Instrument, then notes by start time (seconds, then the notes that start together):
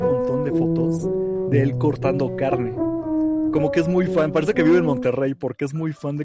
tuba
0.00 B3
0.49 E3
1.02 F#3
1.50 B2
2.02 F#3
2.50 F#4
2.77 E4
3.01 D#4
3.55 C#4
4.05 F#3
4.55 B3